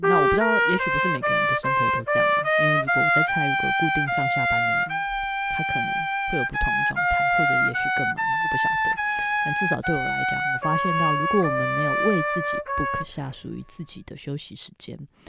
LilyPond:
\new Staff \with { instrumentName = "trumpet" } { \time 4/4 \tempo 4 = 147 g'4 ais'4 c''4 d''4 | c''4 d''4 dis''4 f''4 | g''2 f''2 | g''1 |
gis''4 f''2 fis''4 | a''2 gis''2 | fis''2 cis''2 | d''2. cis''4 | }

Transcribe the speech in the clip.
那我不知道，也许不是每个人的生活都这样啦。因为如果我在猜，如果固定上下班的人，他可能会有不同的状态，或者也许更忙，我不晓得。但至少对我来讲，我发现到，如果我们没有为自己 book 下属于自己的休息时间